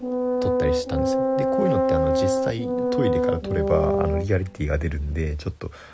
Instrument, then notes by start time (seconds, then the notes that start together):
horn
0.00 B3
0.84 C4
2.56 B3
3.42 G3